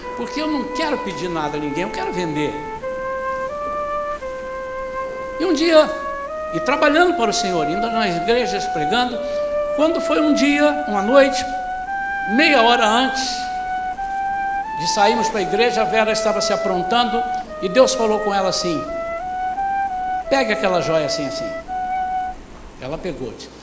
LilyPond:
\new Staff \with { instrumentName = "flute" } { \time 4/4 \tempo 4 = 86 b'2 a'2 | c''4 d''4 c''2 | cis''4 dis''4 f''2 | fis''4 d''4 e''4 fis''4~ |
fis''4 g''2 fis''4 | g''4 a''4 fis''4 e''4 | fis''4 dis''2 e''8 fis''8 | g''8 fis''8 e''2 fis''4 | }